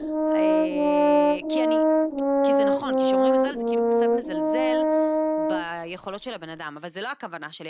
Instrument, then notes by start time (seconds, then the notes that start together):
horn
0.00 D#4
0.69 D4
1.41 D#4
2.10 C#4
2.81 C4
3.53 A#3
4.23 D#4